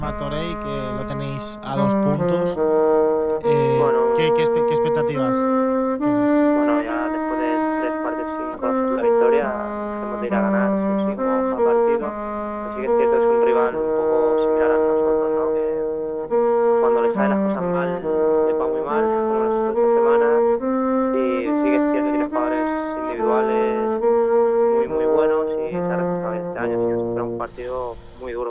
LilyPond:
\new Staff \with { instrumentName = "bassoon" } { \time 4/4 \tempo 4 = 70 gis2 g8 f8 dis4 | ais2 c'4 d'4 | dis'2 c'8 ais8 gis4 | g4 c'8 ais8 gis4 ais4 |
dis2. ais4 | g8 f8 dis4 a4 ais4 | c'4 d'4 dis'4 a4 | ais4 dis4 f4 ais,4 | }